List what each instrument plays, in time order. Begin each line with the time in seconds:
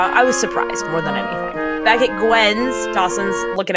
0.00 bassoon C#4, clarinet F4, oboe G#4, flute C#5
0.25 bassoon C4
0.53 bassoon A#3, oboe A#4
0.78 bassoon G#3
1.01 bassoon G3, clarinet A#3, flute D#5
1.29 bassoon F3
1.52 bassoon D#3, clarinet D#4, oboe G#4
1.80 oboe G4, flute C#5
2.04 bassoon G#3, oboe G#4, flute C5
2.53 bassoon A3, clarinet F4, oboe C5
3.06 bassoon A#3, oboe A#4, flute C#5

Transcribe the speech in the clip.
I was surprised more than anything. Back at Gwen's, Dawson's looking